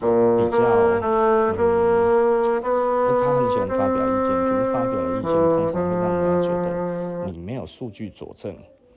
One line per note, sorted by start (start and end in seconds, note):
0.01 0.51 A#2
0.51 1.01 A#3
1.01 1.53 A3
1.57 2.62 A#3
2.62 3.66 B3
3.68 5.22 C4
5.22 5.72 E3
5.72 7.29 F3